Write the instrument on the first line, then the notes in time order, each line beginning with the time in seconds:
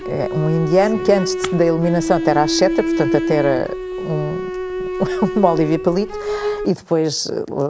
viola
0.00 F#4
1.82 E4
3.65 F#4
6.09 G#4